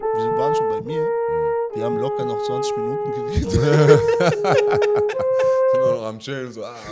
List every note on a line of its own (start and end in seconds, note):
0.00 0.85 A4
0.86 1.70 A#4
1.70 3.42 G#4
3.44 4.29 A#4
4.30 5.12 G#4
5.12 5.98 C5